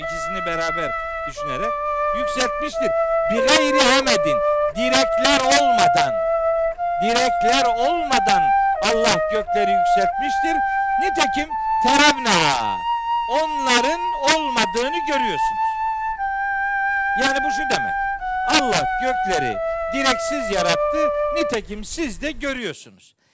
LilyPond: \new Staff \with { instrumentName = "flute" } { \time 4/4 \tempo 4 = 89 e''2 d''2 | e''4 c''4 d''4 e''4 | f''4 e''4 f''2 | g''4 dis''4 f''4 g''4~ |
g''4 a''4 ais''2~ | ais''2 a''2 | g''2. fis''4~ | fis''4 e''4. d''4. | }